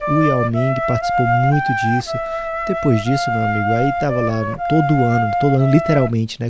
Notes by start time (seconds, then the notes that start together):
0.00 D5
0.53 E5
1.01 F5
1.51 G5
2.06 E5
3.04 F5
4.07 D5
4.30 C#5
4.57 F5
5.58 E5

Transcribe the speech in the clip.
O Yao Ming participou muito disso. Depois disso, meu amigo, aí tava lá todo ano, todo ano literalmente, né?